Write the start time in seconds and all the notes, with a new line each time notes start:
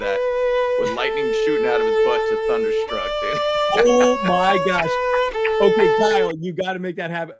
0.00 B4
0.97 A4
2.88 D5
3.85 C#5
4.82 B4
5.32 A4